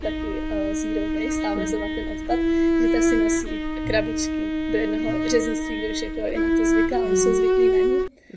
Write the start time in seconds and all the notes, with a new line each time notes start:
0.02 D#4
2.29 E4
3.45 D#4
6.35 E4
6.91 F#4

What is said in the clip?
taky uh, zero waste a mhm. omezovat ten odpad. Takže ta si nosí krabičky do jednoho řeznictví, kde už jako je na to zvyklá, oni mm-hmm. jsou mhm. zvyklí na ní.